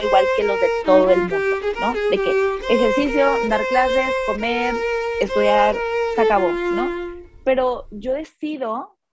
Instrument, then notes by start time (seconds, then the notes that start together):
violin
0.00 C5
0.40 A#4
0.84 D#4
1.06 F4
1.29 G4
1.62 G#4
1.73 A#4
1.94 G#4
2.16 G4
2.61 C5
3.07 A#4
3.49 C5
4.38 A#4
5.28 C5
5.72 A#4
6.16 A4
6.35 F4